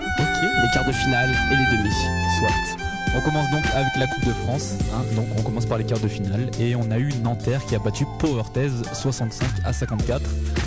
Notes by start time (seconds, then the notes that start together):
0.00 F#5
0.91 G5
1.83 A5
2.78 G5
4.61 F#5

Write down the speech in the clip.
Ok. Les quarts de finale et les demi. Soit. On commence donc avec la Coupe de France. Hein. Donc on commence par les quarts de finale. Et on a eu Nanterre qui a battu Powertez 65 à 54.